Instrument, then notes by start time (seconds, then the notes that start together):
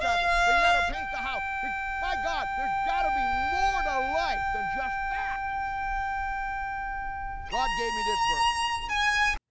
violin
0.00 F5
0.92 G5
7.52 A#5
8.88 G#5